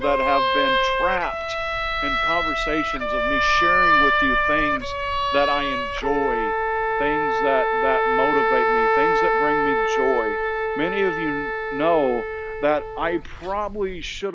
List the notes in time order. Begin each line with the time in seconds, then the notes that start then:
0.00 C5
1.21 E5
2.99 D5
4.80 C#5
6.02 A4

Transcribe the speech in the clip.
that have been trapped in conversations of me sharing with you things that I enjoy, things that, that motivate me, things that bring me joy. Many of you know that I probably should